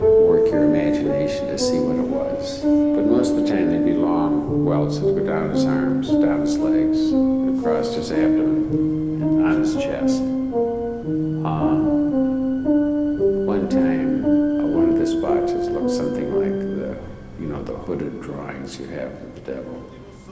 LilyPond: \new Staff \with { instrumentName = "tuba" } { \time 4/4 \tempo 4 = 114 a4 d'4 cis'4 b4 | cis'4 d'2.~ | d'8 d4 g4 c'4 d'8~ | d'8 dis'4 c'4 ais4 dis'8~ |
dis'8 dis4 dis'4 cis'8 c'4 | ais4 dis4 dis'8 d'8 c'4 | d'4 g4 c'4 d'4 | e'4 f'4 b4 g4 | }